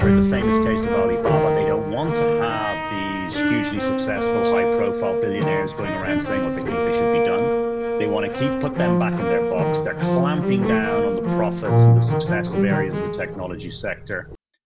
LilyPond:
\new Staff \with { instrumentName = "double bass" } { \time 4/4 \tempo 4 = 144 g4 a4 ais4 dis4~ | dis4 ais4 dis'2 | d'4 c'4 ais2~ | ais4 dis4 dis'8 d'8 c'4 |
ais1 | c'4 f4 ais4 dis4 | f4 g8 a8 ais4 f4 | ais,4 dis8 f8 g8 dis8 gis4 | }